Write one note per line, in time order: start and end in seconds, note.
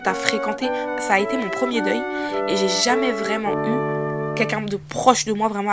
0.00 0.61 A#3
0.00 0.60 C#4
0.00 0.60 C#5
0.00 0.57 F#5
0.60 1.18 B3
0.60 1.15 D4
0.60 1.17 B4
0.60 0.86 G5
0.86 1.15 F#5
1.15 1.72 C#4
1.15 1.72 E4
1.15 1.45 A4
1.15 1.74 E5
1.47 1.75 G4
1.72 2.29 D4
1.72 2.86 D4
1.72 2.28 F#4
1.72 2.31 F#5
2.28 2.86 G3
2.28 2.85 B4
2.28 3.44 E5
2.86 3.44 A3
2.86 3.43 C#4
2.86 3.14 A4
3.17 3.40 G4
3.40 4.57 D3
3.40 4.56 A3
3.40 4.54 F#4
3.40 4.58 D5